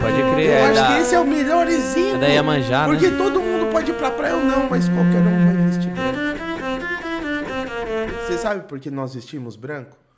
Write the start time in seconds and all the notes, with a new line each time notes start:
0.00 C4
0.42 A3
0.86 B3
1.27 C4
2.96 C#4
3.38 A3
3.83 A#3
4.28 C4
4.69 F3
5.96 C4
6.14 D4
6.38 E4
6.60 C4
6.81 F4
7.01 E4
7.22 D4
7.48 C4
7.67 A#3
7.86 A3
8.10 A#3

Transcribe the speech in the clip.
Pode crer. Eu é acho da... que esse é o melhor exemplo. É da Iemanjá, Porque né? todo mundo pode ir pra praia ou não, mas qualquer um vai vestir branco. Você sabe por que nós vestimos branco?